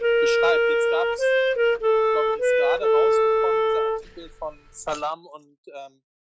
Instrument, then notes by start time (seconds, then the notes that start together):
clarinet
0.00 A#4
1.18 C5
1.56 A#4
1.80 A4
2.39 B4
2.80 A4